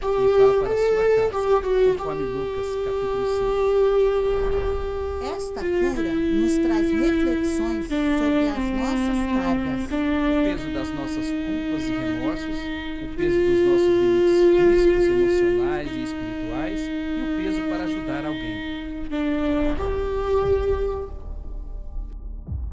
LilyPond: \new Staff \with { instrumentName = "viola" } { \time 4/4 \tempo 4 = 91 g'4 a'4 g'8 fis'8 g'4~ | g'1~ | g'8 f'8 e'2. | d'4 c'2 d'4 |
dis'1 | f'1 | dis'1~ | dis'4 d'4 g'2 | }